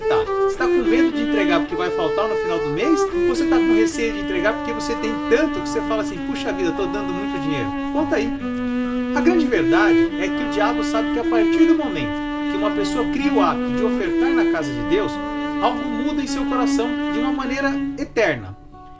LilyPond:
\new Staff \with { instrumentName = "viola" } { \time 4/4 \tempo 4 = 107 a'8 g'8 f'8 e'8 d'4 a'4~ | a'4 g'8 f'8 e'4 d'4~ | d'2. cis'4~ | cis'2. b4~ |
b4 e'4 d'2 | e'4 d'2~ d'8 cis'8 | b4 e'4 d'2~ | d'4 cis'4 d'4 cis'4 | }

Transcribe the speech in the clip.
tá? Você tá com medo de entregar porque vai faltar no final do mês? Ou você tá com receio de entregar porque você tem tanto que você fala assim, puxa vida, tô dando muito dinheiro? Conta aí. A grande verdade é que o diabo sabe que a partir do momento que uma pessoa cria o hábito de ofertar na casa de Deus, algo muda em seu coração de uma maneira eterna.